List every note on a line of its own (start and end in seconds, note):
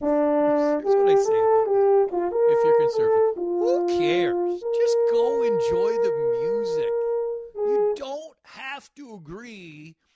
0.01 0.83 D4
0.83 1.25 G4
1.25 1.66 A4
1.66 2.08 G4
2.11 2.31 F4
2.31 2.93 A#4
2.93 3.35 A4
3.36 4.61 F4
4.61 7.54 A#4
7.54 7.96 G#4